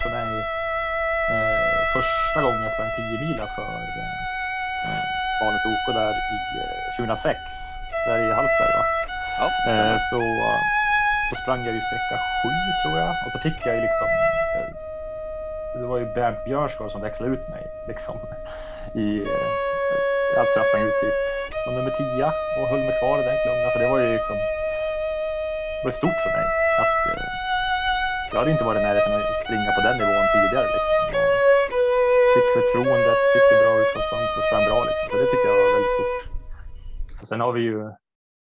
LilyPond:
\new Staff \with { instrumentName = "violin" } { \time 4/4 \tempo 4 = 53 e''2. fis''4~ | fis''2. e''4 | fis''4 gis''4 fis''2 | e''4 dis''2.~ |
dis''4 cis''2 dis''4~ | dis''2. e''4 | fis''4 dis''4 fis''8 e''8 dis''8 cis''8 | b'4 cis''4 dis''4 b'4 | }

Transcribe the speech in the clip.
för mig eh, första gången jag sprang 10 mila för eh, eh, Malungs OK där i eh, 2006, där i Hallsberg. Va? Ja, eh, så då sprang jag ju sträcka sju tror jag och så fick jag ju liksom. Det var ju Bernt Björsgård som växlade ut mig liksom i. Jag tror jag sprang ut typ som nummer tio och höll mig kvar i den klungan. Så det var ju liksom. Det var stort för mig att. Eh, jag hade inte varit i närheten att springa på den nivån tidigare liksom och fick förtroendet, fick en bra utgångspunkt och sprang bra liksom. Så det tyckte jag var väldigt stort. Och sen har vi ju